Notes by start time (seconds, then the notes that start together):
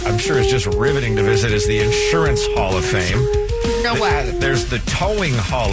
0.00 F4
0.21 G4
0.61 G#4
1.05 G4
1.44 G#4
2.66 F#4
3.10 G#4
3.48 A#4
3.91 G#4
4.20 F#4
4.29 F4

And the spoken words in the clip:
I'm sure is just riveting to visit is the Insurance Hall of Fame. No way. There's the Towing Hall